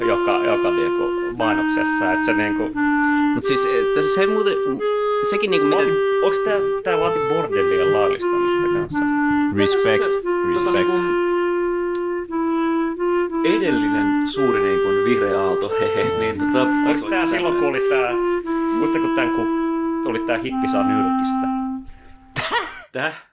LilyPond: \new Staff \with { instrumentName = "clarinet" } { \time 4/4 \tempo 4 = 88 f'2 dis'2 | d'4 g'2 gis'4 | g'2 a'4 g'4 | f'4 d'4 g'4 f'4~ |
f'2 e'4 f'8 e'8 | d'4 g'2 a'4 | d'4 e'8 f'8 g'8 f'8 e'4~ | e'2 c'2 | }